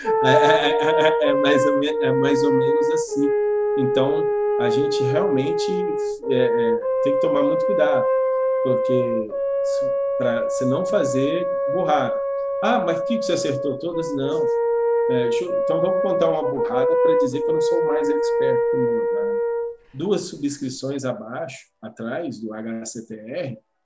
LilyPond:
\new Staff \with { instrumentName = "horn" } { \time 4/4 \tempo 4 = 97 a'4 ais'4 c''4 ais'4~ | ais'4 gis'2.~ | gis'2 ais'4 c''4~ | c''2. cis''4~ |
cis''1~ | cis''2~ cis''8 b'8 ais'4~ | ais'4 cis''4. b'16 ais'16 b'4 | ais'1 | }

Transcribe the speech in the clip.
É, é, é, é mais, ou é mais ou menos assim. Então, a gente realmente tem que tomar muito cuidado porque para você não fazer burrada. Ah, mas que você acertou todas? Não. É, eu, então, vamos contar uma burrada para dizer que eu não sou mais expert do mundo. Ah, duas subscrições abaixo, atrás do HCTR,